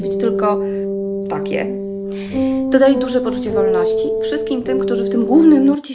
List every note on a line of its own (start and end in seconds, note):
0.00 2.31 G3
2.32 2.90 C4
2.90 3.48 B3
3.48 4.64 A3
4.65 5.75 G3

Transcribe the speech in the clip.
być tylko takie. To daje duże poczucie wolności wszystkim tym, którzy w tym głównym nurcie